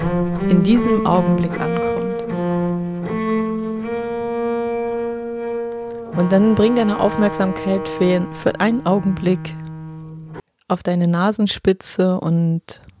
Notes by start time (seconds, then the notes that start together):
0.00 F3
0.38 G3
0.77 A3
1.15 F3
1.56 A#3
2.30 F3
3.08 A3
3.83 A#3
6.13 D#3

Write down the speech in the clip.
in diesem Augenblick ankommt. Und dann bring deine Aufmerksamkeit für, für einen Augenblick auf deine Nasenspitze und